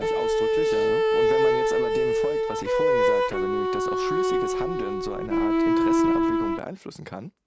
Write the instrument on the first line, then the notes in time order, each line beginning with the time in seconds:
violin
0.00 A4
2.65 B4
3.32 F#4
5.28 E4